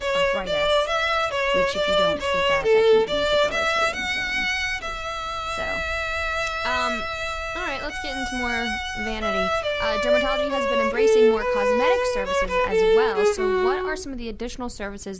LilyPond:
\new Staff \with { instrumentName = "violin" } { \time 4/4 \tempo 4 = 137 cis''4 d''4 e''4 cis''4 | d''4 cis''4 a'4 d''4 | e''4 fis''2 e''4~ | e''1~ |
e''2 fis''2~ | fis''4 e''4 d''2 | cis''4 a'4 b'2 | cis''8 b'8 a'4 gis'8 fis'4. | }